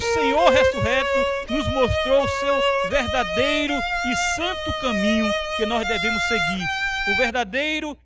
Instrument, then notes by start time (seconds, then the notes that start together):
violin
0.00 A#4
0.38 C5
0.72 C#5
1.48 D#5
2.19 C#5
2.90 D#5
3.68 F5
4.39 D#5
5.82 F5
6.59 G5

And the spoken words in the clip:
Senhor ressurreto nos mostrou o seu verdadeiro e santo caminho que nós devemos seguir. O verdadeiro